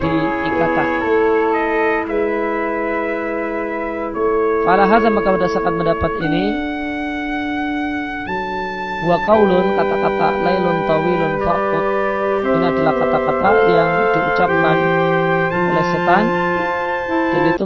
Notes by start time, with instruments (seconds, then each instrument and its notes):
0.00 tuba C#4, clarinet E4, flute G#4, trumpet C#5
0.52 tuba B3
1.00 tuba A3, flute A4
1.52 trumpet D#5
2.06 tuba G#3, flute B4, trumpet E5
4.13 tuba A3, flute A4, trumpet C#5
6.20 clarinet D4, tuba D4, trumpet F#5
8.26 tuba F#3, trumpet A5
9.30 tuba G3, flute B4, trumpet G5
11.38 clarinet G4, trumpet D5
12.42 tuba C4, flute C5, trumpet E5
12.92 tuba B3
13.44 tuba A3, clarinet A4, trumpet F5
14.46 tuba E3, clarinet G4, trumpet G5
15.50 tuba F3, clarinet F4, trumpet A5
16.56 tuba F4
17.06 tuba E4, clarinet E4
17.32 tuba F4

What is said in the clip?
di ikatan. Falahazam maka berdasarkan pendapat ini Huwa kaulun kata-kata lailun tawilun farqut Ini adalah kata-kata yang diucapkan oleh setan dan itu